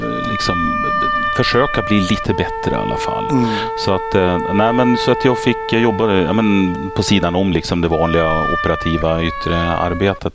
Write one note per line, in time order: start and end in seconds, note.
0.00 2.26 D5
2.27 7.90 A4
7.90 9.04 D5
9.07 10.19 C#5